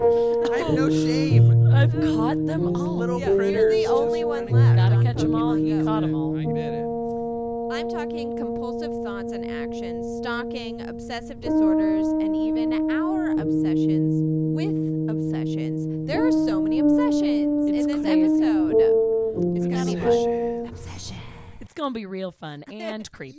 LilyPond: \new Staff \with { instrumentName = "tuba" } { \time 4/4 \tempo 4 = 93 ais4 dis4 ais,4 dis4 | f4 g8 a8 ais4 ais,4 | dis2 ais2~ | ais1~ |
ais4.~ ais16 dis'2~ dis'16~ | dis'8. dis2.~ dis16~ | dis4 dis'4 d'2 | dis'4 a4 f4 ais4 | }